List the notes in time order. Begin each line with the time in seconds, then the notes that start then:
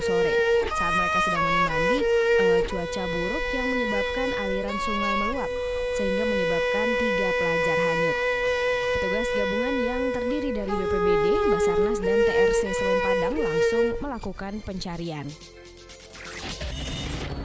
0.00 A#4
0.70 D#5
1.35 C#5
1.68 B4
1.99 A#4
2.68 B4
4.68 C#5
5.33 B4
10.68 G#4
12.02 A#4
12.65 B4
13.36 A#4